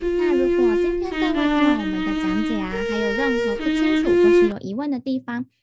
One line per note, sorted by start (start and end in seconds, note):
0.02 1.11 F4
1.11 1.34 D#4
1.34 1.78 D4
1.78 2.68 D#4
2.71 3.59 A#4
3.59 4.04 D#4
4.04 4.49 F4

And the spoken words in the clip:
那如果今天各位听完我们的讲解啊，还有任何不清楚或是有疑问的地方，